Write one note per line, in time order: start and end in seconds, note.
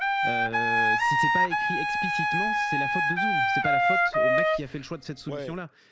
0.00 0.48 G5
0.52 0.99 G#5
0.99 1.47 A#5
1.50 3.16 G#5
3.16 3.63 G5
3.63 4.11 F5
4.13 4.61 D#5